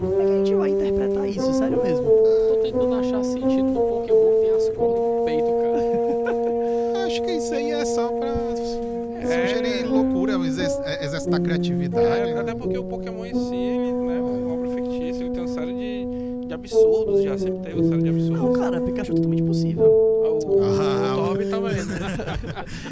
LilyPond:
\new Staff \with { instrumentName = "tuba" } { \time 4/4 \tempo 4 = 88 g2 c'8 b8 a4 | b4 c'8 ais8 a4 ais4~ | ais1~ | ais4. b4 c'4 cis'8~ |
cis'8 f4 ais4 fis4 b8~ | b1~ | b8 a8 g8 fis8 e4 b4 | e4 a4 g2 | }